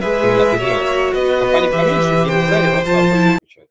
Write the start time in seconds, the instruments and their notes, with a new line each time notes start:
0.00 cello G#3, viola G#4, violin B4 E5
0.57 cello A#3, viola F#4, violin C#5
1.13 cello B3, violin B4 D#5
1.71 cello E3, viola G4, violin E5
2.25 violin C5 G5
2.84 cello F3, viola F4, violin A5
3.12 viola E4